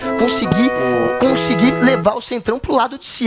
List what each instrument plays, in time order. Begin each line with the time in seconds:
0.00 tuba C4, trombone E4, horn A4, trumpet E5
0.41 tuba B3, trombone F#4, horn B4, trumpet D#5
1.23 tuba E3, trombone G#4, trumpet E5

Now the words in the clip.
conseguir, conseguir levar o Centrão para o lado de si.